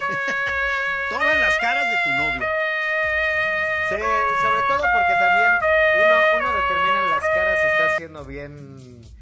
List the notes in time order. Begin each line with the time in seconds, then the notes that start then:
0.00 C#5
1.19 D#5
1.59 F5
2.40 D#5
4.01 C#5
4.82 F5
5.61 D#5
6.40 C#5
7.21 D#5